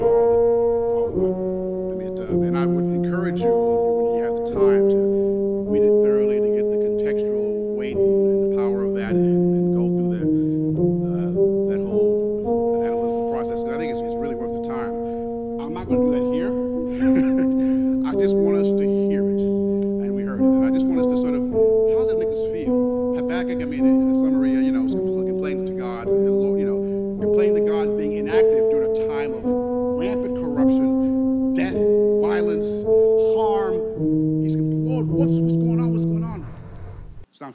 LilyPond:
\new Staff \with { instrumentName = "tuba" } { \time 4/4 \tempo 4 = 53 ais4 fis4 f4 ais4 | g4 gis2 g4 | f4 dis8 f8 g8 gis8 ais4~ | ais2 b4 c'4 |
g2 c'8 b8 a4 | b4 c'4 fis4 g4 | gis4 a4 b4 c'4 | gis4 a4 dis4 e4 | }